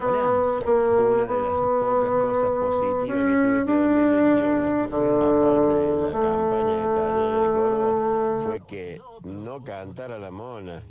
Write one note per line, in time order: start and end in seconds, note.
0.00 0.60 B3
0.65 1.26 A#3
1.27 3.07 B3
3.07 3.65 C#4
3.65 4.88 D4
4.90 6.12 D3
6.12 8.57 A3